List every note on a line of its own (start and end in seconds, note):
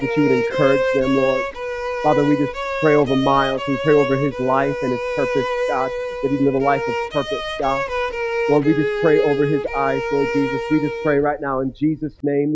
0.00 0.51 A#4
0.51 1.01 C5
1.01 1.52 C#5
1.54 2.53 B4
2.53 3.04 C#5
3.06 3.57 D#5
3.57 4.31 C#5
4.31 6.59 B4
6.59 7.10 A#4
7.10 7.61 D#5
7.63 7.88 C#5
7.88 8.11 B4
8.11 8.62 A#4
8.63 9.64 G#4
9.67 11.19 A#4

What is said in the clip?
that you would encourage them, Lord. Father, we just pray over Miles. We pray over his life and his purpose, God, that he live a life of purpose, God. Lord, we just pray over his eyes, Lord Jesus. We just pray right now in Jesus' name,